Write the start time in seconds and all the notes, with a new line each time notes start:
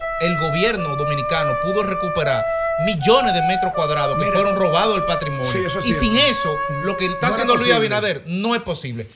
0.00 E5
0.76 D5
2.21 E5
2.99 F#5
3.73 D5
5.20 C#5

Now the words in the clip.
el gobierno dominicano pudo recuperar millones de metros cuadrados que Mira. fueron robados del patrimonio. Sí, eso es y cierto. sin eso, lo que está No haciendo Luis. Abinader no es posible.